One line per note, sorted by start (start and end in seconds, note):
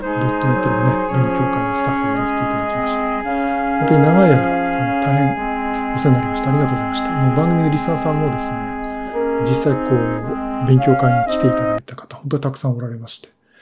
0.00 0.53 G#3
0.00 1.07 D#4
0.00 11.78 G#4
0.00 1.08 C5
0.53 1.06 F#3
1.08 1.63 F3
1.08 2.70 C#4
1.08 2.15 C#5
1.63 2.16 C#3
2.15 3.23 G#3
2.15 3.22 D#5
2.71 3.23 C4
3.23 3.77 C#3
3.23 5.36 C#4
3.23 5.35 F5
3.78 4.29 D#3
4.29 4.83 F3
4.85 5.36 C#3
5.35 9.11 G#3
5.35 9.11 C4
5.35 10.71 D#5
9.12 9.65 A#3
9.12 9.66 C#4
9.66 10.21 C4
9.66 10.19 D#4
10.21 10.74 G#3
10.21 10.74 C4
10.74 11.26 C#4
10.74 11.26 F5
11.26 11.78 C4
11.26 11.78 D#4
11.26 11.78 D#5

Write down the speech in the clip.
ドットネットラボね、勉強会のスタッフをやらせていただきまして、本当に長い間、あの、大変お世話になりました。ありがとうございました。あの、番組のリスナーさんもですね、実際こう、勉強会に来ていただいた方、本当にたくさんおられまして、